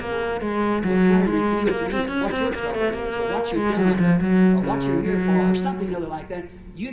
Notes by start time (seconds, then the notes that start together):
0.00 A#3
0.41 G#3
0.84 F#3
1.25 G#3
1.70 A#3
1.91 C4
2.08 C#4
2.31 C4
2.54 A#3
2.74 A3
2.92 A#3
3.55 G#3
3.77 F#3
3.99 F3
4.21 F#3
4.62 C#3
5.03 F#3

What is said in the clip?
tonight, will kind of reveal to me what your trouble is, or what you've done, or or what you're here for, or something other like that, you